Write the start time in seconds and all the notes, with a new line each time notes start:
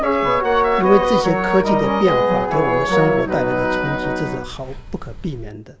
0.00 C#4 G#4 C#5 E5
0.23 B3
0.40 A#3 F#4 F#5
0.63 E5
0.81 B3 D#5
1.03 B4
1.22 F#3 A#4 C#5
1.62 G3 D#4 D#5
1.85 C#4
2.03 G#3 B3 G#4
2.28 F#3
2.47 E3 C#5
2.88 F#3 A#3 F#4
3.08 E4
3.26 B2 F#3 D#4 B4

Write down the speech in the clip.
哦，因为这些科技的变化给我们生活带来的冲击，这是毫不可避免的。